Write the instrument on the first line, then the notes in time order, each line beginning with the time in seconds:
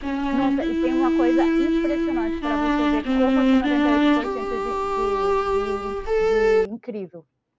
viola
0.02 C#4
0.61 E4
2.41 D4
3.05 C4
3.64 D4
4.23 G4
6.06 A4